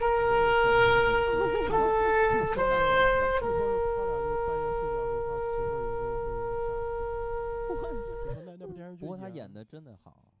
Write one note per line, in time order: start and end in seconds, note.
0.00 1.71 A#4
1.71 2.56 A4
2.57 3.41 C5
3.41 8.34 A#4